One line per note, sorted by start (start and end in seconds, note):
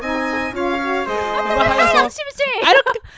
0.00 0.52 C4
0.00 0.52 D#4
0.00 0.52 D#5
0.00 0.53 G#5
0.52 1.03 C#4
0.52 0.78 F4
0.52 1.05 C#5
0.52 1.07 F5
0.80 1.05 F#4
1.05 2.05 G#3
1.05 2.05 G#4
1.05 2.05 C5
1.05 2.05 D#5